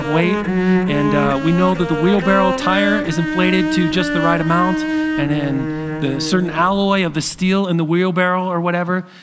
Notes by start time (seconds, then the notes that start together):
0.00 A#3
0.22 G#3
0.46 F#3
0.87 G#3
1.32 C#4
1.75 A#3
2.21 C4
2.60 D4
3.07 D#4
3.95 D4
4.38 D#4
5.26 D#3